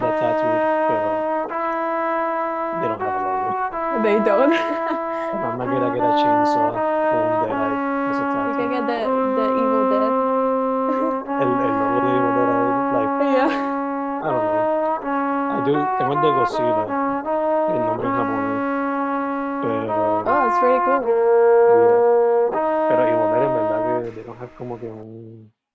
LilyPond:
\new Staff \with { instrumentName = "trombone" } { \time 4/4 \tempo 4 = 80 dis'2 e'2 | fis'4 e'2~ e'8 cis'8 | d'4 dis'4 cis'2 | c'2. cis'4~ |
cis'2. dis'4 | cis'4 fis'8 f'8 dis'8 cis'8 dis'4 | cis'2~ cis'8 dis'8 f'4 | ais2 dis'2 | }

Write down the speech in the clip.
that tattooed, pero they don't have a logo. They don't. And I'm not gonna get a chainsaw on un deadite as a tattoo. you can get the the Evil Dead. el, el logo de Evil Dead Eye, like, yeah. I don't know. I do, tengo el de Godzilla, el nombre en japonés, pero, Oh, that's pretty cool. yeah. Pero Evil en verdad que they don't have como que un,